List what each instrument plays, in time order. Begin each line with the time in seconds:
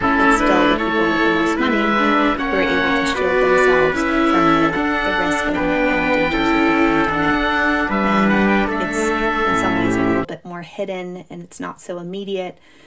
0.00 cello A3, viola C#4, trumpet E4, oboe A4
0.38 viola D4, oboe B4
0.77 viola E4, trumpet A4, oboe C#5
1.56 cello G#3, trumpet B4, oboe E5
1.98 viola D4
2.36 cello A#3, viola C#4, trumpet C#5, oboe F#5
3.14 cello B3, viola F#4, trumpet B4, oboe D5
3.92 cello C#4, viola E4, oboe E5
4.33 trumpet A4
4.72 viola D4, cello D4, oboe F#5
5.54 cello B3, trumpet B4, oboe G5
6.29 cello C#4, viola E4, trumpet A4
7.08 cello D4, viola D4, oboe F#5
7.89 cello G3, trumpet B4, oboe E5
8.29 oboe F#5
8.47 oboe G5
8.67 cello A3, trumpet A4, oboe E5
9.45 cello A2, viola C#4
9.86 trumpet G4